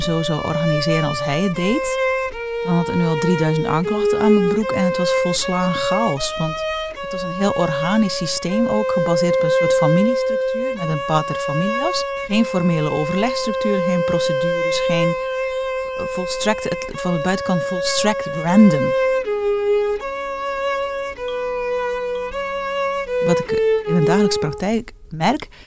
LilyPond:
\new Staff \with { instrumentName = "violin" } { \time 4/4 \tempo 4 = 78 d''2 c''4 ais'4~ | ais'4 gis'4 c''4 cis''4 | dis''4 cis''2 c''4~ | c''2 cis''2 |
c''1~ | c''2 cis''2 | c''4 gis'4 cis''4. b'8~ | b'4 cis''4 b'8 a'8 gis'4 | }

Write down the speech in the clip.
zo zou organiseren als hij het deed, dan had ik nu al 3000 aanklachten aan mijn broek en het was volslagen chaos. Want dat was een heel organisch systeem ook, gebaseerd op een soort familiestructuur met een pater familias. Geen formele overlegstructuur, geen procedures, geen volstrekt, van de buitenkant volstrekt random. Wat ik in mijn dagelijkse praktijk merk,